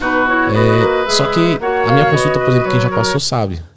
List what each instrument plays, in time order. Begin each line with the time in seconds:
0.00 bassoon B2, clarinet D#4, oboe F#4, flute B4
0.27 clarinet E4, flute C#5
0.53 bassoon B3, clarinet F#4, oboe B4, flute D#5
0.79 bassoon A#3
1.05 bassoon G#3, clarinet G#4, flute E5
1.59 bassoon A#3, clarinet F#4, oboe C#5, flute F#5
1.87 flute F5
2.12 bassoon B3, flute D#5
2.38 oboe B4
2.64 bassoon F#3, flute C#5
2.90 oboe A#4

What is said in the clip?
É, só que a minha consulta, por exemplo, quem já passou sabe,